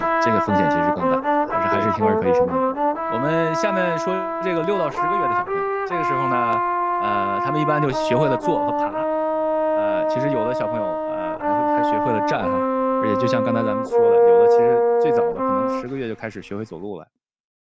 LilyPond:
\new Staff \with { instrumentName = "trombone" } { \time 4/4 \tempo 4 = 121 e'4 d'4 c'8 d'8 e'4 | a8 b8 c'8 d'8 e'2~ | e'2 f'4 g'4 | f'1 |
dis'4 d'4 dis'2~ | dis'2. d'4~ | d'4 c'2. | ais2. c'4 | }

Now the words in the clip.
这个风险其实更大，还是还是听儿科医生的。我们下面说这个六到十个月的小朋友，这个时候呢，呃，他们一般就学会了坐和爬，呃，其实有的小朋友呃还会还学会了站哈，而且就像刚才咱们说的，有的其实最早的可能十个月就开始学会走路了。